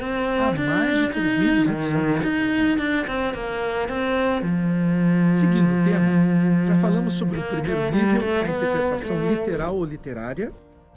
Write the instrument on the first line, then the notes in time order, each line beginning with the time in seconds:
cello
0.00 C4
0.56 D4
1.12 D#4
1.66 D#3
2.22 D#4
2.78 D4
3.07 C4
3.34 A#3
3.88 C4
4.41 F3
7.35 A#3
7.67 A3
7.92 G3
8.20 A3
8.45 B3
9.03 A3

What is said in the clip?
há mais de 3.200 anos, pelo menos. Seguindo o tema, já falamos sobre o primeiro nível, a interpretação literal ou literária,